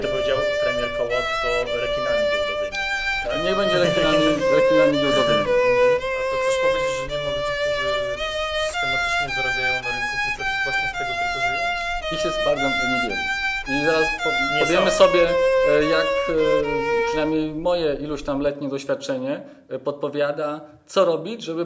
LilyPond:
\new Staff \with { instrumentName = "violin" } { \time 4/4 \tempo 4 = 110 d''2 e''4 d''4~ | d''4 g''4 dis''4 d''4 | c''4 d''4 b'4 c''4~ | c''4 d''2 dis''4 |
f''4 g''4 gis''4 g''4 | f''2 dis''4 f''4 | g''4 gis''4 f''4 dis''8 cis''8 | c''4 cis''4 c''8 ais'4. | }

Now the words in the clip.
to powiedział premier Kołotko, rekinami giełdowymi. Tak? Niech będzie rekinami, rekinami giełdowymi. Mhm. Ale to chcesz powiedzieć, że nie ma ludzi, którzy systematycznie zarabiają na rynku futures właśnie z tego tylko żyją? Ich jest bardzo niewielu. I zaraz po, Nie powiemy są. sobie, e, jak e, przynajmniej moje iluś tam letnie doświadczenie e, podpowiada, co robić, żeby